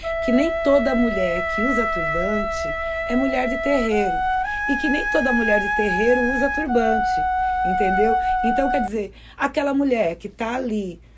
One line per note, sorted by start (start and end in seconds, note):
0.03 3.91 E5
3.91 4.43 F#5
4.43 6.66 G#5
6.66 8.88 F#5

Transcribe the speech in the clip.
que nem toda mulher que usa turbante é mulher de terreiro. E que nem toda mulher de terreiro usa turbante, entendeu? Então, quer dizer, aquela mulher que está ali